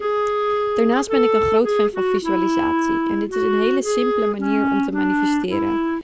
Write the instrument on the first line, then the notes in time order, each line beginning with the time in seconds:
clarinet
0.00 G#4
1.07 A4
1.62 G#4
1.92 F#4
2.21 E4
3.28 F#4
3.81 G#4
4.36 C#4
4.90 D4
5.48 E4